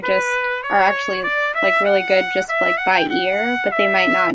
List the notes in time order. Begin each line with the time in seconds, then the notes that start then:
0.02 B4
0.62 C#5
1.23 D5
1.54 E5
1.85 F#5
2.48 E5
2.77 F#5
2.92 G5
3.09 F#5
3.71 E5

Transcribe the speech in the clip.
just are actually like really good just like by ear, but they might not